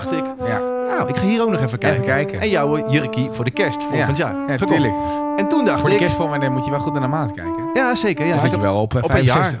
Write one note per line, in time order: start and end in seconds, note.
0.00 0.36 C4
0.36 1.40 B3
1.40 1.73 A3
1.73 2.43 G3
2.43 3.48 A3
3.50 4.21 D4
4.23 4.58 C#4
4.58 7.38 D4
7.38 8.09 E4
8.11 8.76 D4